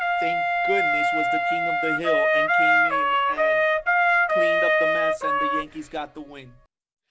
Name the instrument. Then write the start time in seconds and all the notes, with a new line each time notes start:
trumpet
0.00 F5
2.04 D#5
2.48 F5
2.90 C#5
3.36 D#5
3.85 F5
4.28 D#5
5.21 C#5